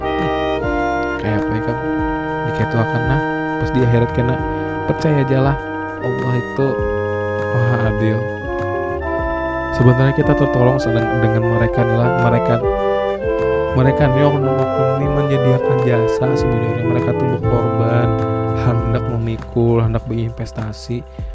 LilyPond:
<<
  \new Staff \with { instrumentName = "clarinet" } { \time 4/4 \tempo 4 = 100 dis''4 f''4 g''2~ | g''1~ | g''2 ais''4 gis''4~ | gis''2. a''4~ |
a''2 g''4 a''8 g''8 | f''8 e''8 d''4 c''4 d''4 | e''4 d''4 c''4 b'4~ | b'4 a'2. | }
  \new Staff \with { instrumentName = "horn" } { \time 4/4 ais'1~ | ais'1~ | ais'2. c''4~ | c''2 cis''4 e''4~ |
e''4 d''4. c''4.~ | c''4 b'4 a'4. g'8~ | g'8 c''8 a'8 b'4 a'4. | gis'4 e'2. | }
  \new Staff \with { instrumentName = "saxophone" } { \time 4/4 g'4 f'4 dis'2~ | dis'1~ | dis'1~ | dis'2 f'4 e'4~ |
e'4 f'4 g'4 f'8 g'8 | a'4 g'4 e'4 d'4 | c'4. b8 c'8 e'8 f'4 | e'8 d'8 c'2. | }
  \new Staff \with { instrumentName = "tuba" } { \time 4/4 dis'4 d'4 dis'4 dis4~ | dis1 | dis'2 g4 gis4~ | gis2 cis'2~ |
cis'4 d'4 e'4 f'4 | f4 g4 a4 b4 | c'8 a8 fis8 gis8 a4 d4 | e4 a,2. | }
>>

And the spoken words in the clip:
Hmm. kayak apa ya kam dikaitu akan nah pas di akhirat kena percaya aja lah. Allah itu maha adil. Sebenarnya kita tertolong dengan mereka nih lah. Mereka mereka nih oknum-oknum ini menyediakan jasa sebenarnya. Mereka tuh berkorban hendak memikul hendak berinvestasi.